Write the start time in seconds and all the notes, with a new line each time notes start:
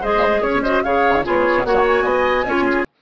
0.00 G#3 G#4 C5 D#5
0.42 C#4 C#5
0.62 F#4 C5 D#5
0.83 C#3 G#4 C#5 F5
1.23 B3 F4 G#4 C#5
1.64 A#3 F#4 C#5 F#5
1.86 G#5
2.04 B3 D#5
2.46 C#4 F4 C#5
2.64 G#4